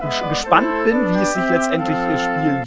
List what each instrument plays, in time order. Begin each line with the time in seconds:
0.00 bassoon G#3, clarinet B3, oboe B4, flute E5
0.21 flute D5
0.42 bassoon A3, clarinet E4, oboe A4, flute C5
0.90 bassoon B3, clarinet D4, flute D5
1.13 oboe G4
1.34 clarinet C4, bassoon C4, flute E5
1.77 bassoon F3, oboe A4, flute F5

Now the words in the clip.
gespannt bin, wie es sich letztendlich äh, spielen